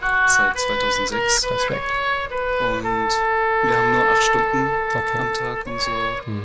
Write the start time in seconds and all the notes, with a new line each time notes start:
0.01 F#4
0.54 B4
1.11 A#4
1.42 B4
1.72 C#5
2.30 B4
2.83 A4
5.65 C#5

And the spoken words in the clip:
seit 2006. Respekt. Und wir haben nur acht Stunden okay. am Tag und so, mhm.